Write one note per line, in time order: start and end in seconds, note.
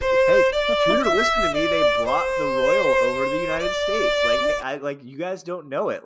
0.01 0.52 C5
0.52 1.03 D5
1.03 1.54 E5
1.54 2.05 D5
2.05 3.59 C5
3.59 4.62 D5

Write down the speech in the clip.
hey, true to listen to me, they brought the royal over to the United States. Like, hey, I like you guys don't know it.